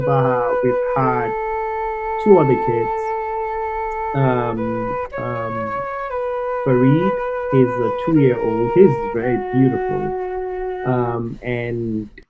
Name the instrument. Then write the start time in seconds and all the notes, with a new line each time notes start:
flute
0.00 B4
1.02 A4
4.56 B4
5.11 C#5
6.10 B4
8.14 A#4
9.18 F#4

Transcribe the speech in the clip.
Baha, we've had two other kids. Um, um, Farid, he's a two-year-old. He's very beautiful, um, and